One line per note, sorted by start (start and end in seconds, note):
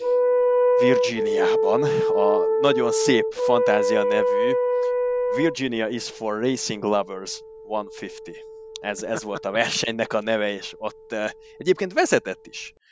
0.00 1.11 B4
1.15 3.36 A4
3.36 5.58 B4
5.58 12.77 A4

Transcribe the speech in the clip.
Virginiában, a nagyon szép fantázia nevű Virginia is for Racing Lovers 150. Ez, ez volt a versenynek a neve, és ott uh, egyébként vezetett is